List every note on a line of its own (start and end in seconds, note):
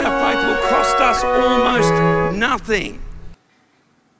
0.00 1.17 A#3
0.00 0.57 C#4
0.00 1.17 C#5
0.00 0.61 F#5
0.61 1.76 F#4
0.61 1.20 E5
1.18 1.75 B3
1.18 2.34 B4
1.18 1.76 D#5
1.75 2.32 E3
1.75 2.33 G#4
1.75 2.34 C#5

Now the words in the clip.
our faith will cost us almost nothing.